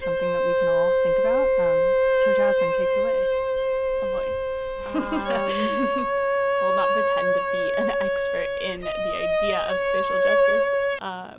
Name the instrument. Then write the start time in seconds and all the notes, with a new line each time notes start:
violin
0.00 C5
5.24 C#5
8.82 D#5
9.69 C#5